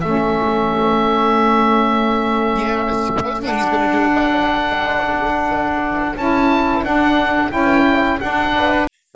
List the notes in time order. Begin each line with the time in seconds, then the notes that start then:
0.00 A3 C#4 A4 E5
3.41 D4 F#5
6.15 C#4 E4 A5
6.83 D4 F#5
7.49 C#4 E4 G5
8.20 D4 F#5
8.55 B4